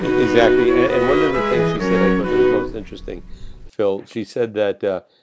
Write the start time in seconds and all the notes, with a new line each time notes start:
0.00 B2 D#4 F#4 B4
0.66 E4 C#5
0.86 B3 F#4 B4 D#5
1.11 A#3
1.32 G#3 G#4 E5
1.55 E3 D#5
1.79 F#3 C#4 A#4 C#5
2.22 B2 D#4 F#4 B4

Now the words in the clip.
Exactly. And one of the things she said I thought that was most interesting, Phil, she said that uh,